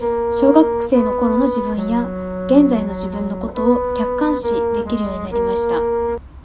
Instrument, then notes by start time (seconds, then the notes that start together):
bassoon
0.00 A#3
0.91 B3
1.76 F#3
3.53 B3
4.42 A#3
4.84 G#3
5.31 A#3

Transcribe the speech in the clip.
小学生の頃の自分や現在の自分のことを客観視できるようになりました。